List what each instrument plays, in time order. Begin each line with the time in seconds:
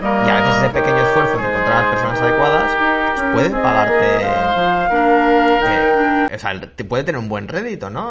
0.00 bassoon G3, clarinet A#3, oboe A#4, flute D#5
0.71 bassoon D#3, clarinet D#4, oboe G4, flute C#5
1.36 bassoon G#3, oboe G#4, flute C5
2.09 bassoon D#3, oboe G4, flute A#4
2.79 bassoon D#4
3.16 bassoon C#4
3.50 bassoon C4, oboe G#4, flute D#5
3.86 bassoon A#3
4.21 bassoon G#3, oboe C5, flute F5
4.54 bassoon F3
4.89 bassoon A#3, clarinet D4, oboe A#4
5.59 bassoon D#3, clarinet D#4, flute G5
5.94 clarinet D4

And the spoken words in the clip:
Y a veces ese pequeño esfuerzo de encontrar a las personas adecuadas, pues puede pagarte. eh, o sea, te puede tener un buen rédito, ¿no?